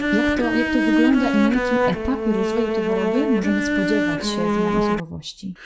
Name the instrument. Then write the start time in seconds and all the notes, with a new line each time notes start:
cello
0.00 D4
0.40 D#4
1.14 C#4
1.54 B3
1.93 A3
3.42 D4
4.21 G#3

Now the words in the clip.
Jak to, jak to wygląda i na jakim etapie rozwoju tej choroby możemy spodziewać się zmian osobowości?